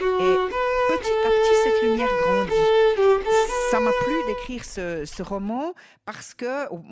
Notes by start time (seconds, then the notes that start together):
0.00 F#4
0.51 B4
1.03 A4
1.97 B4
2.49 A4
2.96 G4
3.25 A4
3.48 B4